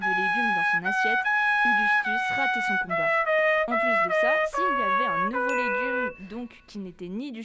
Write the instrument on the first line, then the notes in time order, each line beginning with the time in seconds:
trumpet
0.00 G#5
0.83 F#5
1.23 G#5
2.04 F#5
2.89 E5
3.25 D#5
3.70 E5
4.08 D#5
4.53 C#5
5.32 B4